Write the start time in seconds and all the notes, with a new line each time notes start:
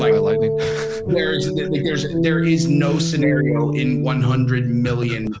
0.00 A3
1.06 F#3
2.10 E3
3.15 D3
4.19 B2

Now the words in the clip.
like- by lightning. there's like, there's there is no scenario in 100 million